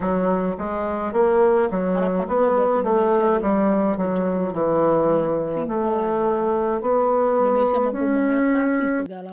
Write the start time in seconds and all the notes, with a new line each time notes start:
0.00 F#3
0.58 G#3
1.12 A#3
1.70 F#3
2.27 B3
2.83 A3
3.41 G3
3.97 F#3
4.53 E3
5.68 A3
6.81 B3
7.92 C#4